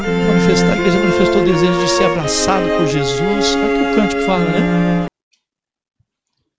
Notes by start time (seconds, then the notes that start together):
0.00 F3 C4 A4 F5
0.76 A3 F4 C5
1.45 A#3 A#4 C#5
2.20 C4 D#4 G#4 D#5
2.91 C#4 F5
4.33 F3 D4